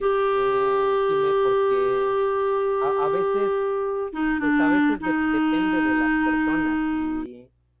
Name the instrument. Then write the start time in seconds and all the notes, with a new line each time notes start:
clarinet
0.00 G4
4.13 D#4
4.39 D4
5.00 D#4